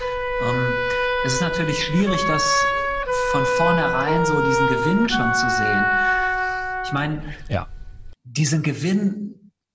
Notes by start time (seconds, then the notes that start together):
0.00 B4
2.05 C#5
3.06 B4
4.06 A#4
5.09 F#4